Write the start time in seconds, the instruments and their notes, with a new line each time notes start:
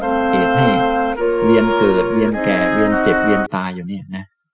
0.00 bassoon A3, clarinet C4, oboe C5, flute F5
1.16 bassoon A#3, clarinet F4, oboe A#4, flute C#5
2.31 bassoon C4, clarinet D#4, oboe G#4, flute D#5
2.90 oboe F#4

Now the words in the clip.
เหตุให้เวียนเกิดเวียนแก่เวียนเจ็บเวียนตายอยู่เนี่ยนะ